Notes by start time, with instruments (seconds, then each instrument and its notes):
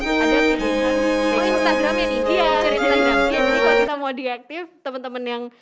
0.00 viola D#4, bassoon D#4, horn A#4, violin G5
0.58 bassoon G#3, horn C5, violin G#5
2.22 viola G#4, violin D#5
2.77 bassoon C#4, horn C#5, violin F5
3.31 bassoon C4, viola A#4, violin G5
3.59 bassoon A#3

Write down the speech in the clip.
ada pilihan take Oh Instagramnya nih, iya, feature Instagram. Jadi, iya, oh, jadi kalau kita mau diaktif, teman-teman yang